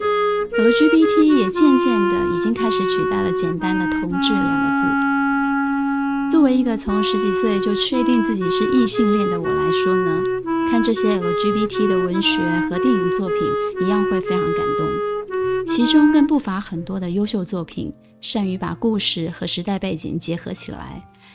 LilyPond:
\new Staff \with { instrumentName = "clarinet" } { \time 4/4 \tempo 4 = 118 gis'4 ais'4 gis'8 fis'8 f'4~ | f'4 fis'2 dis'4 | cis'1~ | cis'4. fis'2 e'8~ |
e'8 fis'4 gis'4 fis'4.~ | fis'8 e'4 fis'8 gis'4 fis'8. e'16 | dis'4 fis'4 gis'4 fis'4 | gis'2 fis'8. e'16 dis'4 | }